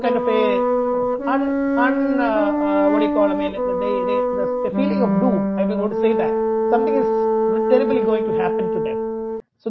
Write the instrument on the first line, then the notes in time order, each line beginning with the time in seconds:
bassoon
0.00 B3
1.17 C#4
2.33 D4
3.54 B3
4.71 G3
5.88 A3